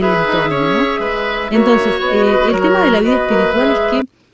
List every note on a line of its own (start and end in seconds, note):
0.00 0.26 E4
0.00 1.50 G#4
0.00 0.50 B4
0.00 2.00 E5
0.26 0.49 D#4
0.49 0.99 C#4
0.49 1.00 C#5
0.99 1.49 G#3
0.99 1.51 B4
1.51 2.00 A#3
1.51 3.53 F#4
1.51 2.26 C#5
2.00 2.50 B3
2.00 2.49 D#5
2.26 2.51 B4
2.49 3.02 F#3
2.49 3.02 A#4
2.49 3.00 C#5
3.03 3.28 B3
3.03 4.02 B4
3.03 3.52 D#5
3.29 3.54 A#3
3.52 4.02 G#3
3.52 4.02 G#4
3.52 4.02 E5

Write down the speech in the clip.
el entorno, ¿no? Entonces, eh, el tema de la vida espiritual es que